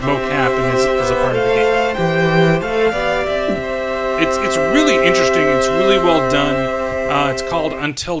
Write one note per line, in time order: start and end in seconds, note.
0.00 0.98 C4
0.00 1.31 G4
0.00 2.91 C5
0.00 1.32 E5
0.98 1.30 B3
1.30 1.95 A3
1.30 1.96 A4
1.30 1.94 F5
1.94 2.61 E3
1.94 2.62 G4
1.94 2.59 G5
2.61 2.92 A3
2.61 2.94 A4
2.61 3.26 F5
2.91 3.25 B3
2.91 7.83 G4
2.91 3.56 D5
3.26 7.83 C4
3.26 7.82 E5
3.61 7.83 C5